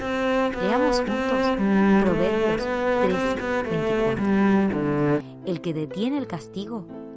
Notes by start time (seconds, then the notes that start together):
0.00 C4
0.54 B3
1.07 C4
1.57 G3
2.06 A3
2.58 B3
3.10 C4
3.40 B3
3.64 A3
4.18 G3
4.72 D3